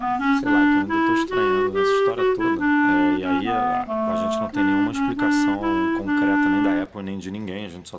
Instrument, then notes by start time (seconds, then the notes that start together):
clarinet
0.00 B3
0.19 C#4
0.43 D4
0.86 E4
1.27 F#4
1.72 G4
2.14 F#4
2.36 E4
2.57 D4
3.20 C#4
3.43 B3
3.86 A3
4.53 D4
4.90 C#4
5.15 D4
5.59 E4
6.04 D4